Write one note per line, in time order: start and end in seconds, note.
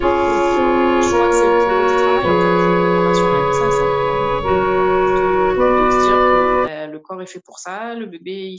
0.00 0.55 C#4
0.00 1.66 F4
0.00 1.10 G#4
0.00 5.55 C#5
0.55 1.11 C4
1.10 2.22 A#3
1.10 2.21 A#4
1.66 2.21 F#4
2.22 3.31 F3
2.22 4.44 G#4
2.22 4.42 B4
3.31 4.42 C#3
4.42 6.66 F#4
4.42 5.53 A#4
4.48 5.56 F#3
5.56 6.67 B3
5.56 6.67 B4
5.56 6.68 D5